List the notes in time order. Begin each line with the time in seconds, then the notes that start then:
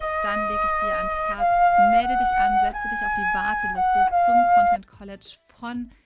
0.00 D#5
1.37 F5
2.01 F#5
2.72 G#5
3.75 F#5
4.10 F5